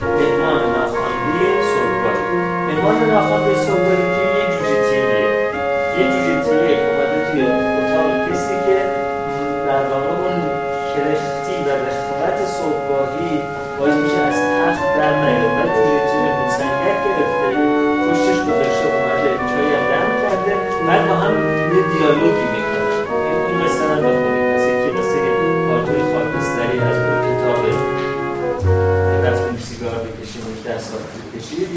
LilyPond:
<<
  \new Staff \with { instrumentName = "trumpet" } { \time 4/4 \tempo 4 = 65 ais'4 cis''2 fis''4 | f''4 dis''4 f''4 fis''4 | gis''4 f''2.~ | f''2. fis''8 gis''8 |
a''16 gis''8. a''4 gis''4 fis''4 | e''4 d''4 cis''4 dis''8 cis''8 | b'4 cis''4 dis''4 cis''4 | b'4 ais'8 gis'4. fis'4 | }
  \new Staff \with { instrumentName = "horn" } { \time 4/4 f'4 ais'2~ ais'8 c''8 | cis''4 c''4 cis''2 | dis''4 cis''2.~ | cis''2. a'8 b'8 |
cis''2~ cis''8 b'8 a'8 b'8 | cis''4 b'4 ais'2 | gis'4 fis'2.~ | fis'8 f'8 fis'4. f'8 cis'4 | }
  \new Staff \with { instrumentName = "trombone" } { \time 4/4 cis'4 f'2 fis'4 | gis'2. ais'4 | gis'1~ | gis'2. fis'4 |
f'4 fis'4 f'4 fis'4~ | fis'2. g'4 | dis'8 e'8 dis'8 cis'8 b4 ais4 | b8 cis'8 dis'4 cis'8. b16 ais4 | }
  \new Staff \with { instrumentName = "tuba" } { \time 4/4 ais4. gis8 fis8 f8 dis4 | f8 fis8 gis4 cis'8 c'8 ais4 | c'4 cis'2.~ | cis'2. d'4 |
cis'8 b8 a8 b8 cis'4 d'4 | ais4 b4 fis8 e8 dis4 | gis4 ais4 b4 fis8 e8 | dis8 cis8 b,4 cis4 fis,4 | }
>>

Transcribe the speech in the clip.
مهمان ناخوانده صبحگاهی. مهمان ناخوانده صبحگاهی که یه جوجه تیریه یه جوجه تیری اومده توی اتاق کسی که در واقع اون کرختی و رخوت صبحگاهی باعث میشه از تخت در نیاد. بعد جوجه تیری سنگک گرفته پشتش گذاشته اومده چای هم دم کرده. بعد با هم یه دیالوگی می‌کنن. این این قصه رو بخونید. مثل یکی قصه پالتوی خاکستری از اون کتاب رفتیم سیگار بکشیم یک دست بکشید.